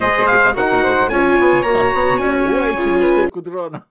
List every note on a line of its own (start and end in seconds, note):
0.00 0.56 G#3
0.00 0.52 G#4
0.00 0.53 C5
0.00 0.26 D#5
0.26 0.54 F5
0.52 1.10 D#4
0.52 1.07 F#4
0.52 0.83 A#4
0.52 1.09 F#5
0.83 1.10 C5
1.09 1.37 C#4
1.09 1.64 F4
1.09 2.99 C#5
1.09 1.62 G#5
1.39 1.63 B3
1.62 1.91 A#3
1.62 2.74 F#4
1.62 2.17 A#5
1.93 2.18 B3
2.17 2.73 C#4
2.17 3.27 G#5
2.75 3.29 C#3
2.75 3.29 F4
2.99 3.27 B4